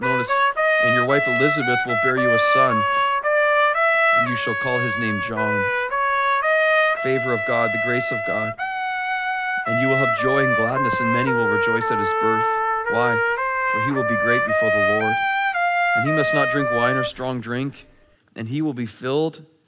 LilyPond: \new Staff \with { instrumentName = "trumpet" } { \time 4/4 \tempo 4 = 112 b'8 cis''8 dis''4 e''4 fis''8 e''8 | d''4 cis''4 d''4 e''4 | cis''2 b'4 cis''4 | dis''4 e''2. |
fis''2 e''4 d''4 | c''4 ais'4 a'2 | ais'4 c''4 d''4 dis''4 | g''4 f''4 dis''4 d''4 | }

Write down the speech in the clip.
Notice, and your wife Elizabeth will bear you a son, and you shall call his name John. Favor of God, the grace of God. And you will have joy and gladness, and many will rejoice at his birth. Why? For he will be great before the Lord and he must not drink wine or strong drink, and he will be filled